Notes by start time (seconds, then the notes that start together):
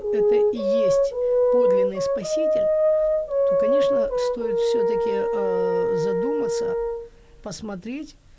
0.00 G#4
0.56 C#5
1.11 B4
1.93 C#5
2.21 D#5
3.27 C#5
4.09 B4
4.39 A#4